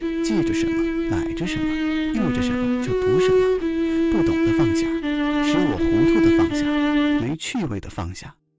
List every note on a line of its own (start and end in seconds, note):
0.01 1.45 E4
1.45 2.16 D#4
2.16 2.86 B3
2.86 3.58 F#4
3.60 5.02 E4
5.02 5.74 D4
5.78 6.50 E4
6.50 7.22 D4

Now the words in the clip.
记着什么买着什么，遇着什么就读什么，不懂的放下，使我糊涂的放下，没趣味的放下。